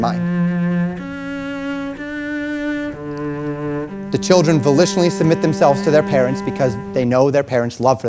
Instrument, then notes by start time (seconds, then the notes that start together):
cello
0.00 F3
0.98 C#4
1.97 D4
2.93 D3
3.88 G3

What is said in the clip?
mind. The children volitionally submit themselves to their parents because they know their parents' love for